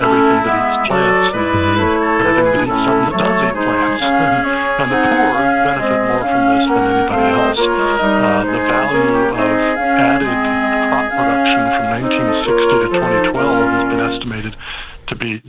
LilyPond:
<<
  \new Staff \with { instrumentName = "flute" } { \time 4/4 \tempo 4 = 135 a'4 e''4 d''2 | cis''4 b'4 a'4 cis''4 | c''4 f''4 cis''4 fis''4 | f''4 dis''4 f''4 fis''4 |
f''8 dis''8 cis''4 dis''4 c''4 | cis''4 dis''4 f''4 dis''4~ | dis''4 f''2 dis''4 | cis''4 c''4 ais'2 | }
  \new Staff \with { instrumentName = "oboe" } { \time 4/4 e'2 a'4 b'4~ | b'8 a'4 gis'8 e'4 a'4 | gis'1~ | gis'2. ais'4 |
c''4 ais'2 gis'4~ | gis'8 g'8 gis'2.~ | gis'2.~ gis'8 a'8 | ais'4 a'4 f'2 | }
  \new Staff \with { instrumentName = "clarinet" } { \time 4/4 cis'4 b4 fis'4 e'4~ | e'4.~ e'16 d'16 cis'4 a4 | dis'4 cis'2 dis'4 | cis'4 gis4 cis'2 |
c'4 f'4 dis'2 | cis'4 dis'4 cis'4 c'4~ | c'4 cis'2 dis'4 | f'4. dis'8 cis'2 | }
  \new Staff \with { instrumentName = "bassoon" } { \time 4/4 a4 gis4 fis4 gis4 | a4 e4 a,4 fis4 | gis4 cis4 cis'4 c'4 | cis'4 c'4 cis'4 ais4 |
a4 ais8 gis8 g4 gis4 | ais4 c'4 cis'4 gis4~ | gis4 cis'2 c'4 | ais4 f4 ais,2 | }
>>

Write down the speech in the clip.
everything that eats plants and mm-hmm. everything that eats something that does eat plants. And, and the poor benefit more from this than anybody else. Uh, the value of added crop production from 1960 to 2012 has been estimated to be